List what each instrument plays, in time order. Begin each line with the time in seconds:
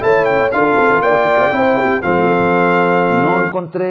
0.00 tuba A3, trombone E4, horn C#5, trumpet A5
0.24 trumpet G5
0.51 tuba D4, trombone F4, horn A4, trumpet F5
0.78 tuba C4
0.99 tuba A#3, horn D5, trumpet G5
1.51 tuba C4, trombone E4, horn C5
1.77 horn G4
2.02 tuba F3, trombone C4, horn A4, trumpet F5